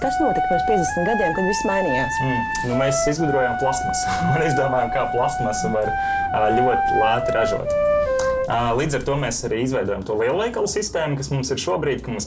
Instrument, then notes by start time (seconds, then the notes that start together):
flute
0.00 F#5
0.88 G#5
1.32 A5
2.69 E5
3.17 F#5
5.82 G5
6.27 F#5
6.70 G5
7.14 E5
7.64 D5
8.05 C5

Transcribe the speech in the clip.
Kas notika pirms 50 gadiem, kad viss mainījās? Mm, nu mēs izgudrojām plasmasu un izdomājām, kā plasmasu var ļoti lēti ražot. Līdz ar to mēs arī izveidojam to lielveikalu sistēmu, kas mums ir šobrīd, ka mums